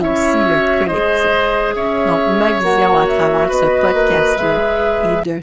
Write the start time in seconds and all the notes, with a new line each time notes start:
0.00 C#4 E4 C#5 E5
0.44 F#4
0.86 G#3 G#4 C5 D#5
1.74 C#4 C#5 E5
2.62 A#3 F#4 F#5
3.07 E5
3.48 B3 B4 D#5
3.93 A#3
4.36 G#3 G#4 E5